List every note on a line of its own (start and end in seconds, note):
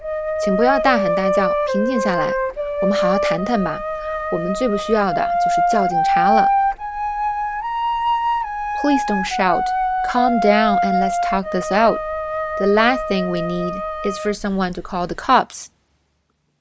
0.00 0.83 D#5
0.83 1.67 D5
1.67 2.51 C5
2.55 3.36 D5
3.36 5.05 D#5
5.06 5.89 F5
5.89 6.73 G5
6.78 7.61 G#5
7.61 8.43 A#5
8.43 9.27 G#5
9.28 10.13 F#5
10.13 11.40 F5
11.42 14.37 D#5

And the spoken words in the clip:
请不要大喊大叫，平静下来，我们好好谈谈吧。我们最不需要的就是叫警察了。Please don't shout. Calm down and let's talk this out. The last thing we need is for someone to call the cops.